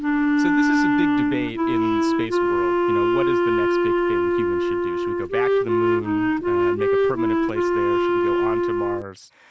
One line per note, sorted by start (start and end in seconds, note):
0.00 1.50 D4
1.54 2.28 E4
2.28 5.28 F4
5.29 5.65 G4
5.65 6.01 F4
6.01 6.39 D#4
6.41 6.76 F4
6.76 7.13 G4
7.13 7.51 E4
7.52 9.02 F4